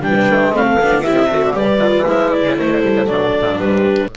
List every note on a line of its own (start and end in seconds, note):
0.00 0.51 G3
0.00 0.52 D4
0.00 0.54 B4
0.00 0.53 G5
0.52 0.78 A3
0.52 0.78 C4
0.52 1.03 A4
0.52 1.02 F5
0.79 1.05 B3
0.79 1.05 D4
1.02 1.52 C4
1.02 1.30 E4
1.02 1.29 G4
1.02 1.53 E5
1.30 1.53 F#4
1.30 1.53 A4
1.52 2.03 G3
1.52 1.78 G4
1.52 2.54 B4
1.52 2.06 D5
1.80 2.05 F4
2.06 2.57 G#3
2.06 3.07 E4
2.06 2.30 E5
2.30 2.56 D5
2.54 2.81 A3
2.54 3.56 A4
2.54 3.07 C5
2.81 3.06 G3
3.06 3.57 F#3
3.06 4.08 D4
3.06 3.58 D5
3.58 4.08 G3
3.58 4.08 G4
3.58 4.08 B4